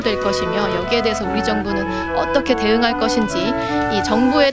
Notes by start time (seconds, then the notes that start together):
0.00 B3 F#4 B4 D#5
0.43 A3
0.81 G#3 B3 E5
1.22 F#3 C#4 A4 F#5
1.45 D#4
1.63 E3 E4 G#4 G#5
1.84 F#3 A4
2.05 E3 B4
2.44 A3 C#5 F#5
2.87 B3 D4 B4
3.26 C#4 E4 E5
3.44 A4
3.67 D4 F#5
4.05 B3 B4 G5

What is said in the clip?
될 것이며 여기에 대해서 우리 정부는 어떻게 대응할 것인지 이 정부의